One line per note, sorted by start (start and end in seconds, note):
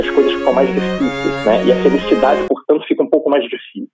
0.00 0.51 C#4
0.00 0.49 F4
0.00 0.50 G#4
0.00 0.76 C#5
0.51 0.97 F#3
0.51 0.99 F#4
0.51 0.77 A#4
0.76 0.98 C5
0.76 1.01 D#5
0.97 1.47 C#3
0.97 1.49 G#4
0.97 1.85 C#5
0.97 1.51 F5
1.47 1.97 F#3
1.47 2.00 A#4
1.47 2.48 D#5
1.85 1.98 A#4
1.99 2.48 G#3
1.99 2.25 G#4
1.99 2.48 C5
2.25 2.48 F#4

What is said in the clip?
as coisas ficam mais difíceis, né? E a felicidade, portanto, fica um pouco mais difícil.